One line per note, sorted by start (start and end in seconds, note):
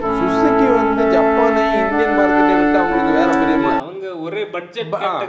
0.00 0.95 A2
0.00 1.92 C#4
0.00 0.96 E4
0.00 0.95 A4
0.95 1.88 A3
0.95 3.80 A4
0.95 1.90 E5
1.88 2.84 D4
1.88 2.87 D4
1.88 3.57 F#5
2.87 3.80 C#4
2.87 3.80 E4
3.61 3.80 A5